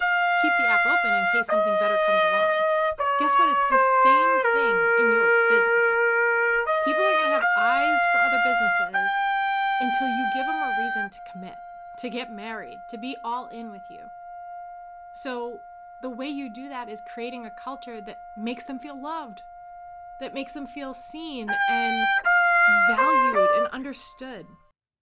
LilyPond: \new Staff \with { instrumentName = "trumpet" } { \time 4/4 \tempo 4 = 81 f''2 dis''2 | cis''4 c''4 ais'2~ | ais'4 dis''4 f''2 | g''2. f''4~ |
f''1~ | f''1~ | f''1~ | f''4 g''4 f''4 c''8 d''8 | }